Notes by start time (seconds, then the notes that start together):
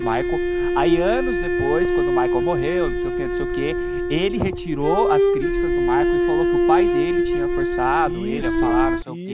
0.00 F4
4.82 G4
5.40 F4
8.41 E4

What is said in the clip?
o Michael. Aí, anos depois, quando o Michael morreu, não sei o que, não sei o que, ele retirou as críticas do Michael e falou que o pai dele tinha forçado ele a Isso, falar, não sei o quê.